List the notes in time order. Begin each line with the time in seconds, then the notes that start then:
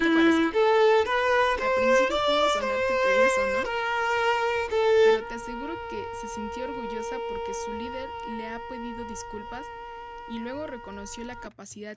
0.00 E4
0.53 A4
1.05 B4
1.58 C5
2.10 D5
2.60 C5
3.64 A#4
4.70 A4
5.20 A#4